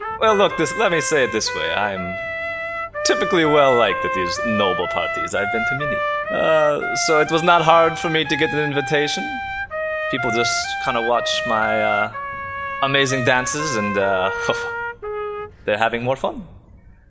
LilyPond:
\new Staff \with { instrumentName = "trumpet" } { \time 4/4 \tempo 4 = 124 a'8 b'8 c''2 b'4 | e''2 d''4 e''4 | c''4 d''4 e''4 f''4 | d''4 dis''4 f''4 g''4~ |
g''4 gis''4 g''2 | dis''4 f''4 g''4 dis''4 | f''4 cis''2 dis''8 cis''8 | c''4 ais'2 gis'4 | }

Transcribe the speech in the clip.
well, look. This let me say it this way: I am typically well liked at these noble parties. I've been to many, uh, so it was not hard for me to get an invitation. People just kind of watch my uh, amazing dances, and uh, they're having more fun.